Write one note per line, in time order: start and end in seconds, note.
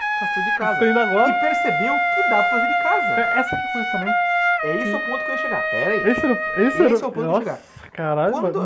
0.00 0.58 G#5
0.61 1.16 F#5
1.16 3.46 F5
3.46 4.03 F#5
4.05 4.58 F5
4.58 6.89 D#5